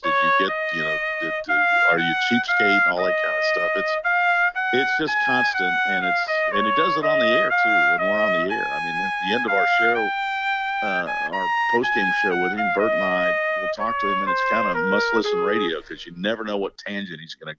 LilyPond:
\new Staff \with { instrumentName = "trumpet" } { \time 4/4 \tempo 4 = 122 cis''4 dis''2 f''4 | fis''4 f''4 dis''2~ | dis''16 f''4 fis''4 gis''4 fis''8.~ | fis''16 f''8 dis''8 cis''4 dis''4 f''8.~ |
f''16 dis''4 gis''2 f''8.~ | f''16 g''2~ g''16 gis''8 ais''4 | gis''4 fis''8 f''8 dis''2 | cis''4 c''4 ais'4 gis'4 | }